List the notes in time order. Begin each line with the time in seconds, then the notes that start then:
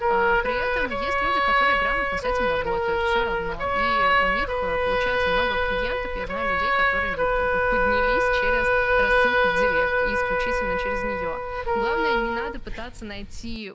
0.00 A#4
0.43 B4
0.89 C#5
2.22 B4
2.64 A#4
3.59 C#5
4.47 B4
6.28 C#5
7.17 B4
11.66 A#4